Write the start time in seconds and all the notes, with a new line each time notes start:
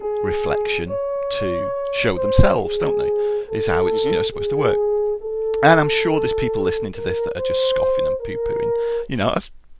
0.00 G#4
0.87 C#5
2.15 C5
2.58 G#4
3.47 A4
4.32 G#4
5.20 A4
6.94 A#4
7.35 C5
8.19 A#4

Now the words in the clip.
reflection to show themselves, don't they? Is how it's you Mhm. know supposed to work. And I'm sure there's people listening to this that are just scoffing and poo pooing. You know,